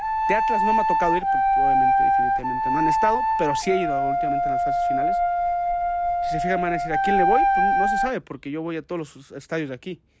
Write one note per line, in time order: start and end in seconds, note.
0.00 1.20 A5
1.20 2.40 G5
2.42 3.61 A5
3.61 6.88 F5
6.88 8.08 G5